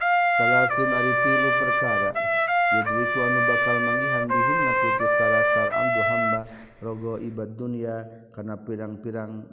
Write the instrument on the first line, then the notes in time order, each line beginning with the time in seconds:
trumpet
0.00 F5
0.69 D5
2.15 E5
2.47 F5
2.85 D5
4.29 C5
4.99 D5
5.71 E5